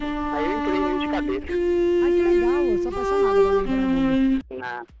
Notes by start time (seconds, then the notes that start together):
0.00 D4
1.49 F4
2.91 G4
3.65 C4